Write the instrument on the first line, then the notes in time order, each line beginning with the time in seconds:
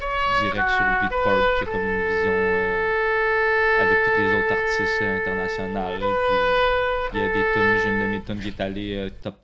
oboe
0.00 C#5
0.56 F#4
1.10 B4
1.66 A4
6.00 B4
7.13 A4